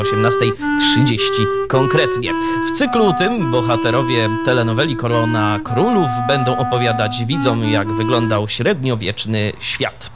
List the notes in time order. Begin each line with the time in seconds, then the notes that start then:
0.00 G4
0.58 D4
1.14 G4
1.68 F#4
2.23 E4
2.81 B3
3.36 E4
5.07 D#4
5.65 B3
7.28 C#4
7.60 D4
7.82 E4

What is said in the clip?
18.30 konkretnie. W cyklu tym bohaterowie telenoweli Korona Królów będą opowiadać widzom, jak wyglądał średniowieczny świat.